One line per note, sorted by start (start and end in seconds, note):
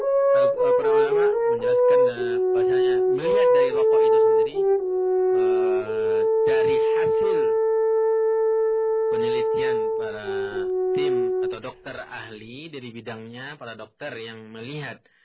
0.00 0.53 C#5
0.56 0.82 B4
0.82 1.08 A4
1.08 1.32 G#4
1.32 1.59 A#4
1.59 2.12 B4
2.16 3.21 F#4
3.21 3.69 B4
3.69 4.49 A4
4.53 4.78 G4
4.78 5.85 F#4
5.85 10.23 A4
10.23 10.50 G4
10.51 11.58 F#4